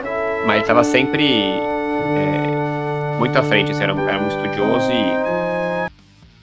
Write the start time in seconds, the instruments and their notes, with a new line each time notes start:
0.00 tuba C#4, trombone E4, horn A4, trumpet E5
0.67 tuba D4, trombone D4, trumpet F#5
1.99 tuba D3
3.93 tuba G3, horn B4, trumpet G5
4.58 tuba C4, trombone D#4, horn C5
5.24 tuba F3, trumpet G#5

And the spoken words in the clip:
Mas estava sempre é, muito à frente, assim, era, era um estudioso e